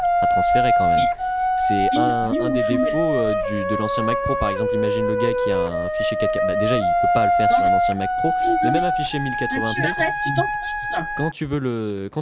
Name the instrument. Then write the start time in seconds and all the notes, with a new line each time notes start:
flute
0.00 F5
1.16 F#5
2.30 D#5
3.43 C#5
4.55 B4
5.70 D#5
6.80 F5
7.95 F#5
9.10 G#5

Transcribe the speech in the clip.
à transférer quand même. Oui. C'est un, des défauts euh, du, de l'ancien Mac Pro. Par exemple, imagine le gars qui a un fichier 4K. Bah, déjà, il peut pas le faire Non, sur un ancien Mac Pro. Non, Mais même un fichier Mathieu, 1080p, arrête, tu t'enfonces quand tu veux le, quand